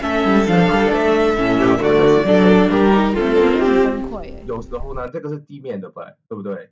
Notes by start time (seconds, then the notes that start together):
0.00 A3 C#4 A4 E5
0.24 G3
0.46 F3 D4 F5
0.71 G3
0.91 A3 E5
1.36 A2 C#4
1.57 G4
1.78 D3 A3 F#4 D5
2.24 F#3 D4 A4
2.70 G3 G4 A#4
2.92 D#4
3.13 C4 F4 A4
3.20 A3
3.36 A#3
3.58 C4 G4